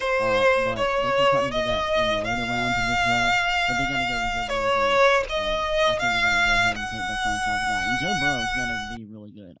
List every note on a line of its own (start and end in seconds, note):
0.00 0.75 C5
0.76 1.51 C#5
1.51 2.24 D#5
2.24 4.49 F5
4.49 5.24 C#5
5.29 5.99 D#5
5.99 6.74 F5
6.75 8.97 F#5